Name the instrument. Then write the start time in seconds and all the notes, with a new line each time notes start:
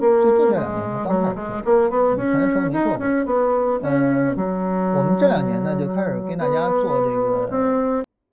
bassoon
0.00 A#3
0.54 G#3
1.07 F#3
1.35 G#3
1.64 A#3
1.89 B3
2.16 C#4
2.72 D#4
2.99 C#4
3.25 B3
3.81 C#4
4.36 F#3
6.37 B3
7.50 C4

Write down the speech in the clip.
最近这两年才刚开始做，以前的时候没做过。嗯，我们这两年呢就开始跟大家做这个